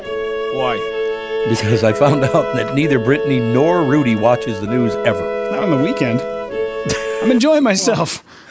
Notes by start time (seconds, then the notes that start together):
0.00 A3 E4 C#5
0.91 A4
1.85 G#3 B4 E5
2.78 A3 A4 C#5
4.64 G#3 B4 E5
6.47 A3 A4 C#5